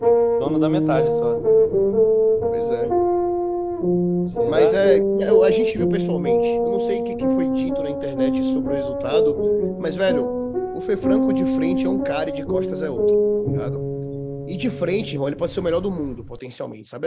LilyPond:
\new Staff \with { instrumentName = "tuba" } { \time 4/4 \tempo 4 = 125 ais4 dis4 ais4 a8 g8 | a4 ais4 f'2 | f4 ais8 a8 g4 a4 | f4 ais2 c'4 |
cis'4 c'4 cis'4 a8 gis8 | fis4 b4 fis'4 c'4~ | c'4 cis'4 fis4 gis4 | cis1 | }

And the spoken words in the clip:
Dono da metade só. Pois é. Será? Mas é, a gente viu pessoalmente. Eu não sei o que, que foi dito na internet sobre o resultado, mas, velho, o Fê Franco de frente é um cara e de costas é outro, tá ligado? E de frente, irmão, ele pode ser o melhor do mundo, potencialmente, sabe?